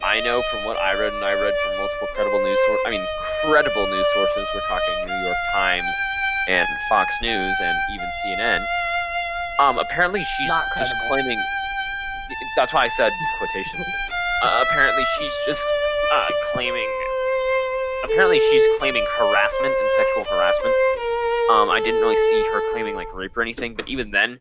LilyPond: \new Staff \with { instrumentName = "violin" } { \time 4/4 \tempo 4 = 83 dis''4 d''2 c''4 | dis''4 d''4 dis''4 f''4 | g''4 gis''4 g''4 f''4~ | f''2 g''2~ |
g''4 a''2 g''8 f''8 | e''4 d''2 c''4~ | c''4 a'4 d''4 c''4 | d''8 c''8 ais'4 a'2 | }